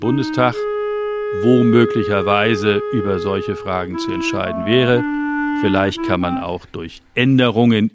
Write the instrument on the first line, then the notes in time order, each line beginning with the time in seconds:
clarinet
0.00 D#4
0.50 G#4
3.90 E4
4.40 A3
4.92 D4
5.93 E4
6.17 C4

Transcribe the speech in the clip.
Bundestag, wo möglicherweise über solche Fragen zu entscheiden wäre. Vielleicht kann man auch durch Änderungen